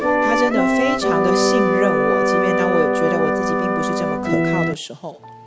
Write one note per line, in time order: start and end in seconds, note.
0.00 0.52 B3
0.00 0.51 D4
0.00 4.74 G4
0.00 0.50 D5
0.50 0.99 C4
0.50 1.01 C4
0.50 1.00 E5
0.99 4.26 G3
0.99 4.74 B3
0.99 4.23 D5
4.23 4.74 E3
4.23 4.73 E5